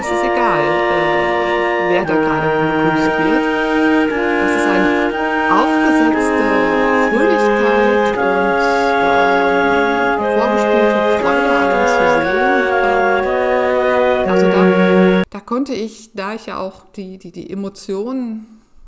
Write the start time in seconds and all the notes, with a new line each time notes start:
0.00 A#3 F4 D5 A#5
2.03 D#3 D#4 A#4 G5
3.07 D#4
4.09 D4 F4 G#5
5.10 D#4 G5
6.12 C4 G#4 G#5
7.11 G#3 G#4 C5
8.15 C#4 C#5 F5
10.18 G#3 C5 D#5
11.19 C#4 C#5 F5
11.71 B3
12.22 A#3 F#4 F#5
12.70 F5
13.23 B3 D#5
13.75 B4
14.25 F#3 A#4 C#5